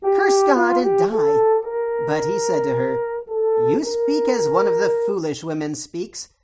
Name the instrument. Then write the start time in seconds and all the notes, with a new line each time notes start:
horn
0.02 G4
0.55 F4
0.82 G4
1.10 A4
1.63 A#4
3.27 A4
3.83 A#4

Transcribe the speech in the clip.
Curse God and die. But he said to her, You speak as one of the foolish women speaks.